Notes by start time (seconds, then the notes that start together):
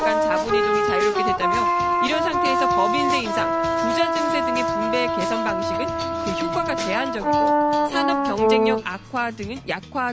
0.00 D#4
0.48 G#4
1.14 F#4
1.40 F4
2.10 E4
2.32 F4
3.24 E4
7.23 D4
7.91 C#4
8.35 A3